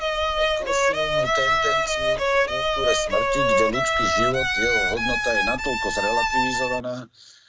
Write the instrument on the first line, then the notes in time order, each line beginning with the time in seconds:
violin
0.00 D#5
0.66 C#5
0.94 D#5
1.25 E5
1.86 D#5
2.18 C#5
2.47 D#5
3.10 C#5
3.73 E5
4.33 F#5
4.96 G#5
5.58 A5